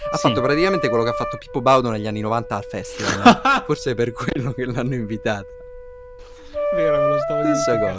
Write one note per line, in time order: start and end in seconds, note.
0.00 1.39 D5
1.39 6.51 B4
6.53 7.21 D5
7.21 7.91 E5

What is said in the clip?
Ha Sì. fatto praticamente quello che ha fatto Pippo Baudo negli anni 90 al festival. Forse è per quello che l'hanno invitata. Vero, me lo stavo Stessa dimenticando.